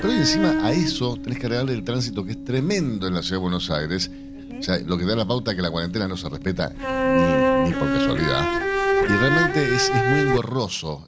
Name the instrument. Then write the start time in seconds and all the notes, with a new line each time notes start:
cello
0.00 D#4
0.88 C#4
6.83 C4
7.72 C#4
8.18 F4
8.60 G4
9.06 F4
9.49 G4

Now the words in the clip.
Pero hoy encima a eso tenés que agregarle el tránsito que es tremendo en la ciudad de Buenos Aires. Lo que da la pauta que la cuarentena no se respeta ni, ni por casualidad. Y realmente es, es muy engorroso.